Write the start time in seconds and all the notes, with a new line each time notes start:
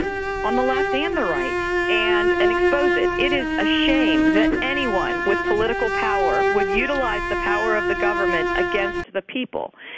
0.00 G4
1.13 F4
3.39 D#4
4.54 F4
5.66 G4
6.79 F4